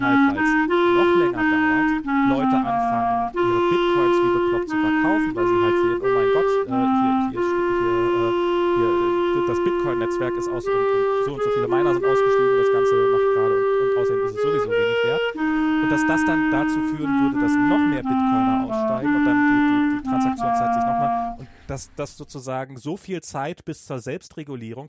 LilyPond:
\new Staff \with { instrumentName = "clarinet" } { \time 4/4 \tempo 4 = 90 cis'8 dis'8 f'4 dis'4 cis'8 c'8 | ais4 f'2 dis'4 | f'4 g'4 c'4 f'4~ | f'1 |
g'4 gis'8 f'8 g'2~ | g'4. gis'8 ais'4 dis'4~ | dis'4. cis'8 d'4 c'4 | a8 d'4. c'8 ais4. | }